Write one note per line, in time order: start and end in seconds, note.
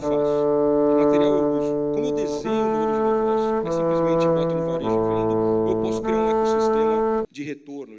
0.00 2.40 D3
2.43 3.63 A3
3.63 4.80 E3
4.80 6.00 A2
6.02 7.22 A3